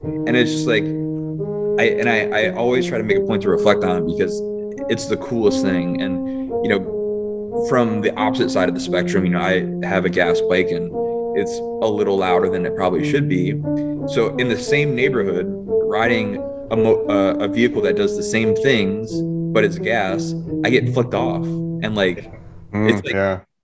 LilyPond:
\new Staff \with { instrumentName = "tuba" } { \time 4/4 \tempo 4 = 88 dis2 gis4. fis8 | f8 g8 gis2 cis'4 | c'4. ais8 gis4 ais4 | c'4 f2 a4 |
ais2 a4 d4 | d'8 cis'8 b8 a8 g4 a8 b8 | cis'8 a8 d'4 gis4 a4 | e4 fis8 e8 dis8 b,8 e4 | }